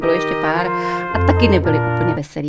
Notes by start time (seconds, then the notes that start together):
0.00 D#3 G4 A#4 D#5
0.54 F3 F4 C5
1.10 F2 A4
1.35 D#4
1.62 A#2 D4 F4 A#4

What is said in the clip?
bylo ještě pár a taky nebyly úplně veselý.